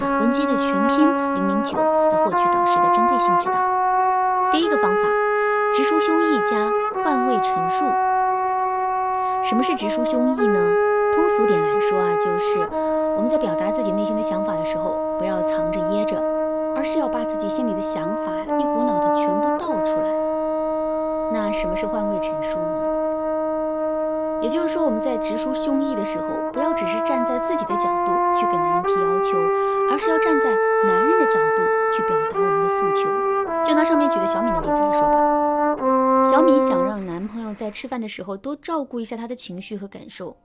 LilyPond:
\new Staff \with { instrumentName = "trombone" } { \time 4/4 \tempo 4 = 52 cis'4. dis'8 f'4 fis'4 | gis'2 fis'2~ | fis'8 dis'8 gis'2 dis'4~ | dis'1 |
d'4 dis'2.~ | dis'2. e'4 | f'4 g'4 a'2 | g'4 e'4 d'4 c'4 | }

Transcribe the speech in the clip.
文姬的全拼零零九，来获取导师的针对性指导。第一个方法，直抒胸臆加换位陈述。什么是直抒胸臆呢？通俗点来说啊，就是我们在表达自己内心的想法的时候，不要藏着掖着，而是要把自己心里的想法呀，一股脑的全部倒出来。那什么是换位陈述呢？也就是说，我们在直抒胸臆的时候，不要只是站在自己的角度去给男人提要求，而是要站在男人的角度去表达我们的诉求。就拿上面举的小敏的例子来说吧，小敏想让男朋友在吃饭的时候多照顾一下她的情绪和感受。